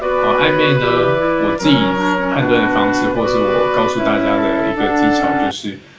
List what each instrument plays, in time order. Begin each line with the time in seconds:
0.00 bassoon B3, clarinet F#4, oboe B4, flute D5
0.38 flute C#5
0.79 bassoon E3, clarinet G4, flute D5
1.18 clarinet E4
1.58 bassoon F#3, clarinet C#4, oboe A#4, flute C#5
1.97 clarinet D4
2.18 clarinet C#4
2.38 bassoon B2, clarinet D4, oboe F#4, flute B4
3.14 bassoon B3, oboe B4, flute D5
3.22 clarinet F#4
3.95 bassoon C#4, clarinet E4, flute E5
4.36 oboe A4
4.75 clarinet D4, bassoon D4, flute F#5
5.16 clarinet C#4